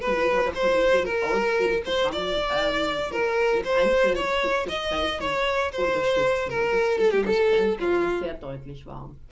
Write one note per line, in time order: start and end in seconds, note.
0.00 0.52 B4
0.54 1.05 C5
1.05 1.82 A#4
1.85 2.11 C5
2.12 3.11 D5
3.11 3.63 A#4
3.64 4.14 C5
4.14 4.66 C#5
4.68 5.20 D#5
5.20 5.72 C#5
5.72 6.49 C5
6.49 6.98 A#4
6.98 7.11 A4
7.11 7.23 G4
7.26 7.78 A4
7.79 8.31 F4